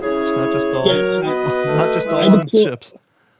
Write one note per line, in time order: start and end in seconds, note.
0.00 0.82 C#3
0.00 0.80 E4
0.00 0.82 G#4
0.00 1.23 C#5
0.80 1.24 F#3
0.80 2.03 F#4
0.80 1.26 A#4
1.23 1.65 B3
1.23 2.43 B4
1.23 2.04 D#5
1.66 2.04 A3
2.04 2.43 G#3
2.04 2.43 E4
2.04 2.43 E5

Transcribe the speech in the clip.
it's not just all, yes, I, not just all I on deploy- ships.